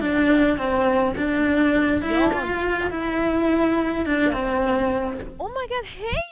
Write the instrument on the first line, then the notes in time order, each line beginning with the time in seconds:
cello
0.00 D4
0.57 C4
1.16 D4
2.01 E4
2.33 F4
2.90 E4
4.05 D4
4.32 C4